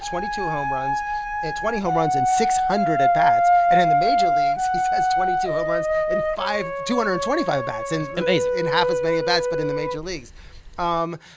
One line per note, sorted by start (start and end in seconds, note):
0.00 1.82 G#5
1.82 2.73 F#5
2.73 4.55 F5
4.55 5.45 F#5
5.45 6.36 D#5
6.37 8.19 C#5
8.19 10.00 B4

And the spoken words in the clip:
22 home runs. Uh, 20 home runs and 600 at bats, and in the major leagues, he has 22 home runs and five 225 at bats, and Amazing. in half as many at bats, but in the major leagues. Um,